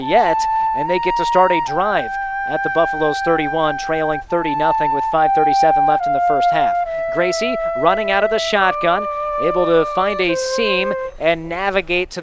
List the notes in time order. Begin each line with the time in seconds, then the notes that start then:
0.00 A5
0.85 A#5
1.67 G5
4.28 A5
5.14 G5
5.99 F5
6.85 E5
8.54 D5
10.27 C5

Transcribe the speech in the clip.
yet, and they get to start a drive at the Buffaloes 31, trailing 30 0 with 5.37 left in the first half. Gracie running out of the shotgun, able to find a seam and navigate to